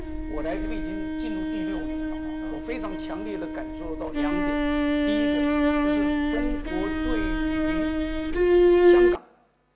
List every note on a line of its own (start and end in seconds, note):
0.00 4.13 D#4
4.13 6.63 D4
6.65 8.32 D#4
8.34 9.15 F4